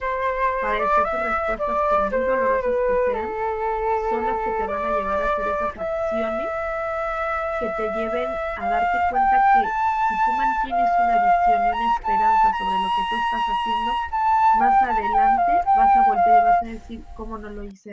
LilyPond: \new Staff \with { instrumentName = "flute" } { \time 4/4 \tempo 4 = 115 c''4. d''8 e''4 d''4 | c''4 b'4 a'2~ | a'4 d''2 e''4~ | e''1~ |
e''8 f''4 g''4 a''4.~ | a''8 f''2 ais''8 a''4 | ais''2. a''4 | g''8 a''16 ais''16 g''8 f''8 g''4 f''4 | }